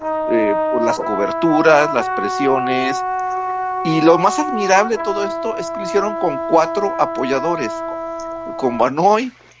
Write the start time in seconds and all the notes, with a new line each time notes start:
0.00 D#4
1.00 E4
1.97 F#4
4.94 E4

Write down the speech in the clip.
Eh, las coberturas, las presiones. Y lo más admirable de todo esto es que lo hicieron con cuatro apoyadores. Con Banoy,